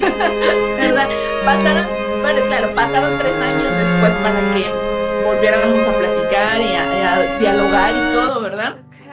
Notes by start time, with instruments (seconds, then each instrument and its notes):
0.00 cello G#3, viola G#4, violin C5 D#5
0.92 viola A#4, violin C#5
1.40 cello G3
1.82 cello G#3, viola G#4, violin C5
2.75 cello C#3, violin C#5 F5
3.22 cello D#3
3.69 cello F3
4.15 cello G3
4.61 cello G#3, violin C5 D#5
6.47 cello C#4, violin C#5 F5
7.39 cello A#3, viola C#4, violin F#5
7.86 viola D#4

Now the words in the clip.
¿verdad? Pasaron, bueno, claro, pasaron tres años después para que volviéramos a platicar y a, dialogar y todo, ¿verdad?